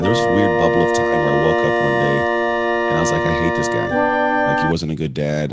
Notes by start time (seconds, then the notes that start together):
0.00 A#3 F4 D5 A#5
3.89 B3 D4 G5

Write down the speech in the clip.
There was this weird bubble of time where I woke up one day, and I was like, I hate this guy. Like he wasn't a good dad.